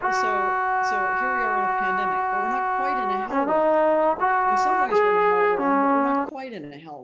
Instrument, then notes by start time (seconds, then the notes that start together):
trombone
0.01 F#4
3.30 C#4
3.47 D#4
4.20 F#4
4.91 G#4
5.58 C#4